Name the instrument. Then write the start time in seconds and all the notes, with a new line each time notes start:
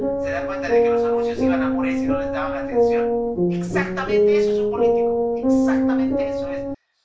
tuba
0.00 C#4
0.68 A#3
1.39 C4
2.07 C#4
2.72 A#3
3.36 F3
3.72 F#3
4.07 G#3
4.77 A#3
5.42 C4
6.10 C#4